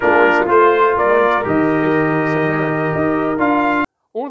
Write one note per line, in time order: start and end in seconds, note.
0.00 0.49 A#3
0.00 0.46 D4
0.00 0.96 F4
0.00 0.47 A#4
0.46 0.96 A3
0.46 1.43 F4
0.46 0.97 C5
0.96 1.45 A#3
0.96 3.85 A#4
0.96 1.46 D5
1.43 2.91 D#3
1.43 3.37 G4
1.43 3.40 D#5
2.94 3.38 D#4
3.38 3.85 D4
3.38 3.85 F4
3.38 3.85 F5